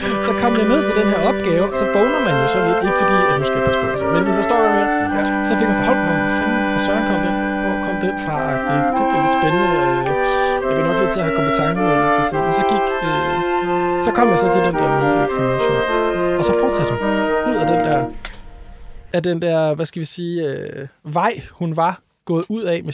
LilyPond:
<<
  \new Staff \with { instrumentName = "flute" } { \time 4/4 \tempo 4 = 106 d''2. e''4 | f''4 g''4 e''4 d''8 e''8 | fis''4 g''2.~ | g''2~ g''8. e''8 f''8 g''16~ |
g''8. a''4 g''4 e''4~ e''16~ | e''8. f''4 g''4 a''4~ a''16~ | a''4 f''4 g''8 f''8 dis''4~ | dis''4 d''4 dis''4 f''4 | }
  \new Staff \with { instrumentName = "oboe" } { \time 4/4 b'2. c''4~ | c''4 d''4 c''4 ais'8 a'8~ | a'4 b'2.~ | b'2~ b'8. g'4 c''16~ |
c''4.~ c''16 d''4 c''4 e''16~ | e''8. d''4 c''2~ c''16~ | c''4 d''8 c''8 ais'4 c''4~ | c''4 ais'2. | }
  \new Staff \with { instrumentName = "clarinet" } { \time 4/4 g'1 | a'4 g'2. | d'1~ | d'2~ d'8. c'8 d'8 e'16~ |
e'8. f'4 g'4. a'8 ais'16~ | ais'8. a'4 g'4~ g'16 f'4~ | f'2 g'2 | f'2 dis'2 | }
  \new Staff \with { instrumentName = "bassoon" } { \time 4/4 g2. c'8 b8 | a4 b4 c'4 cis'4 | d'4 g2.~ | g2~ g8. c'4~ c'16~ |
c'8. f'4 b4 c'4 cis'16~ | cis'8. d'4 e'4~ e'16 f'4 | f4 ais4 dis'8 d'8 c'8 ais8 | a8 f8 ais8 gis8 g8 dis8 ais,4 | }
>>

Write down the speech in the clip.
så kom jeg ned til den her opgave, så vågner man jo sådan lidt, ikke fordi, at nu skal jeg passe på, at sige, men I forstår, hvad jeg mener. Ja. Så fik man så, hold, hvor, hvor fanden, hvad søren kom den, hvor kom den fra, -agtig. Det bliver lidt spændende. Øh, jeg bliver nok nødt til at have kompetencemålet til siden. Og så gik, øh, så kom jeg så til den der mundtlige eksamination. Og så fortsatte hun ud af den der, af den der, hvad skal vi sige, øh, vej, hun var gået ud af med